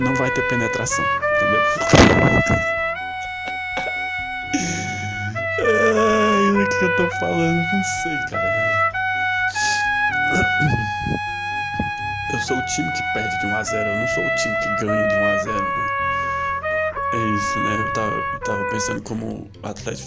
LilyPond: \new Staff \with { instrumentName = "trumpet" } { \time 4/4 \tempo 4 = 101 b'4. cis''8 d''4 e''4~ | e''4 fis''2.~ | fis''4 e''8 d''8 cis''4 b'4 | fis''2 e''4 fis''4 |
gis''4 fis''4 gis''2~ | gis''4 fis''2 e''4~ | e''4 dis''4 cis''2 | dis''8 cis''2~ cis''8 b'4 | }